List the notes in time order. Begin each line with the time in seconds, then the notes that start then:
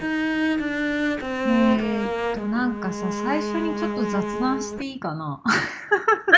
0.00 D#4
0.58 D4
1.20 C4
1.79 A#3
2.37 G#3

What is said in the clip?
えー、っと、なんかさ、最初にちょっと雑談していいかな？